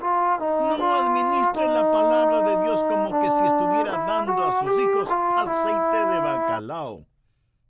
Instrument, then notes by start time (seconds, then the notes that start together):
trombone
0.00 F4
0.39 D#4
0.79 F4
1.54 D#4
3.10 D4
3.91 E4
4.27 F#4
4.65 G4
5.09 F4
5.45 E4